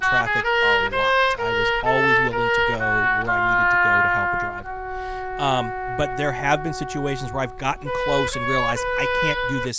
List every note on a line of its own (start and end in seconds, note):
0.00 0.23 F#4
0.25 0.43 G#4
0.43 0.90 A#4
0.91 1.37 C5
1.37 1.84 A#4
1.85 2.31 A4
2.31 2.77 A#4
2.78 3.25 F#4
3.25 4.62 F4
4.62 7.85 F#4
7.85 8.31 B4
8.32 8.75 C#5
8.75 9.67 B4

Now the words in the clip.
traffic a lot. I was always willing to go where I needed to go to help a driver. Um, but there have been situations where I've gotten close and realized I can't do this